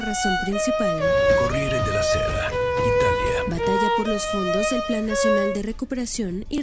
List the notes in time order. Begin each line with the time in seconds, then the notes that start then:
0.00 F#5
0.52 D#5
1.00 C#5
1.50 D#5
2.51 B4
3.57 A#4
4.04 D#5
5.08 C#5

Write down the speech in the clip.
razón principal. Corriere della Sera, Italia. Batalla por los fondos del Plan Nacional de Recuperación y